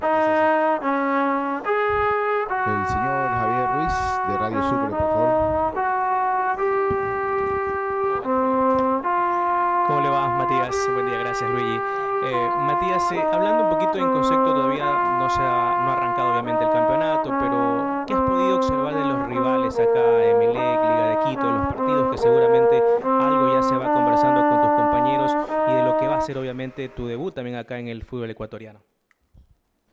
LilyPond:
\new Staff \with { instrumentName = "trombone" } { \time 4/4 \tempo 4 = 73 dis'4 cis'4 gis'4 fis'4~ | fis'4. cis'8 dis'4 fis'4 | g'2 c'4 f'4~ | f'4 g'2 f'4 |
dis'4 c'4 f'2 | dis'4 cis'4 c'4 cis'8 c'8 | ais4 dis'4 cis'8 c'8 ais4 | c'4 d'2 dis'4 | }